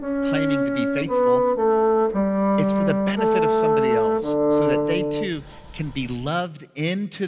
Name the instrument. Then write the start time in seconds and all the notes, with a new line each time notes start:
bassoon
0.00 C#4
1.07 B3
1.56 A3
2.13 G3
3.16 A3
4.22 D3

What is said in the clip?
claiming to be faithful it's for the benefit of somebody else so that they too can be loved into